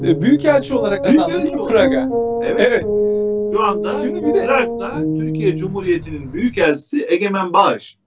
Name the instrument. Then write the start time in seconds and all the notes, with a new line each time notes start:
tuba
0.00 C#3
0.71 C#4
1.79 C4
2.10 A#3
2.80 G#3
4.22 A#3
4.93 D#3